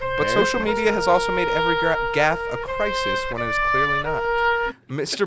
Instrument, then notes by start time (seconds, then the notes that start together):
oboe
0.00 C5
0.66 A#4
2.67 C5
3.37 D5
4.04 A#4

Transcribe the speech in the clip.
But Hair social smells media has nice. also made every gra- gaffe a crisis when it is clearly not. Mr.